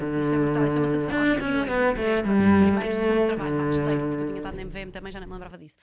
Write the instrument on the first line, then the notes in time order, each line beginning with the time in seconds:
cello
0.00 D3
1.10 D4
1.39 C#4
1.67 B3
1.96 A3
2.24 G3
2.82 A3
3.37 D3